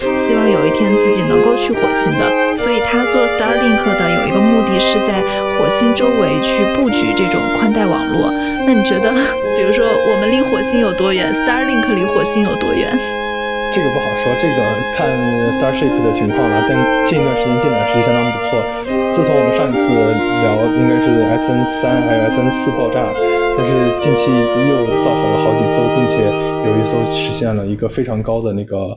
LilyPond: <<
  \new Staff \with { instrumentName = "violin" } { \time 4/4 \tempo 4 = 70 c''2 g''4 f''4 | g''8 f''8 dis''4 d''4 dis''4 | f''4 g''2 gis''4~ | gis''4 g''4 gis''2~ |
gis''2. g''4 | f''2 dis''4 f''4 | g''2. f''8 dis''8 | d''4 dis''2. | }
  \new Staff \with { instrumentName = "violin" } { \time 4/4 g'4 gis'4 ais'8 c''8 d''4~ | d''4 c''4 b'4 c''4 | ais'2 c''2~ | c''4 ais'8 cis''4 c''4.~ |
c''2. ais'8 c''8 | d''2 c''4 ais'4~ | ais'2 c''2 | ais'1 | }
  \new Staff \with { instrumentName = "saxophone" } { \time 4/4 dis'4. f'8 g'8 gis'8 ais'8 gis'8 | g'1 | f'4 dis'2.~ | dis'1~ |
dis'2~ dis'8 f'8 g'8 a'8 | ais'2 g'8 gis'8 g'8 f'8 | dis'2. f'4~ | f'4 g'2. | }
  \new Staff \with { instrumentName = "tuba" } { \time 4/4 c'8 ais8 gis4 dis'4 ais4 | b4 c'4 g4 c'4 | d'4 dis'8 d'8 c'8 ais8 gis8 ais8 | c'8 cis'8 dis'4 gis2~ |
gis4. ais8 c'8 d'8 dis'4 | ais2 c'4 d'4 | dis'4. d'8 c'8 ais8 a4 | ais4 dis2. | }
>>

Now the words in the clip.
希望有一天自己能够去火星的。所以他做 Starlink 的有一个目的是在火星周围去布局这种宽带网络。那你觉得，比如说我们离火星有多远？Starlink 离火星有多远？这个不好说，这个看 Starship 的情况了。但近一段时间进展实际相当不错。自从我们上一次聊，应该是 SN 三还是 SN 四爆炸，但是近期又造好了好几艘，并且有一艘实现了一个非常高的那个